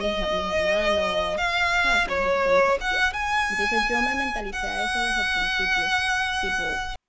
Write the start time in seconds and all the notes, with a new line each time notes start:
0.00 D#5
1.37 F5
2.08 C#5
2.80 F#5
3.13 G#5
4.52 F#5